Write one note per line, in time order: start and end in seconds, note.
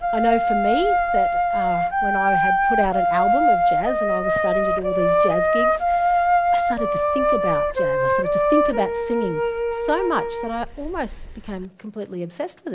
0.00 1.90 F5
1.90 2.87 G5
2.91 3.83 F5
3.83 4.80 D#5
4.83 5.29 D5
5.29 5.77 D#5
5.79 6.76 F5
6.76 7.73 D5
7.75 8.23 C5
8.23 8.71 D5
8.72 10.65 A#4